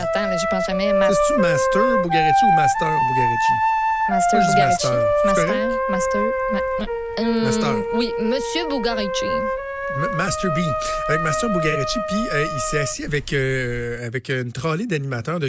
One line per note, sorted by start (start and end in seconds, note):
0.00 0.68 E5
0.69 1.37 D5
1.37 2.05 C5
2.08 2.73 G5
2.73 4.09 A5
4.09 4.78 F5
4.79 5.45 D5
5.45 6.82 C5
6.86 8.89 A#4
8.89 9.56 C5
9.56 10.24 C#5
10.24 12.97 D#5